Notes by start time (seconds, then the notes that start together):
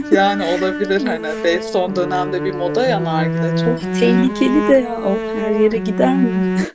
0.01 D4
0.96 A3
1.88 D3
2.85 E3
3.81 F#3
4.27 G#3
4.75 A3
5.74 F#3